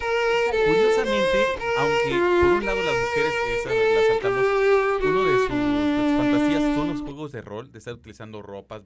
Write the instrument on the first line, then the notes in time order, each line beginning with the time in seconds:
violin
0.00 A#4
0.51 A4
1.04 C5
1.59 A#4
2.11 F4
2.61 A#4
3.68 A4
4.22 G4
5.00 F#4
5.49 D4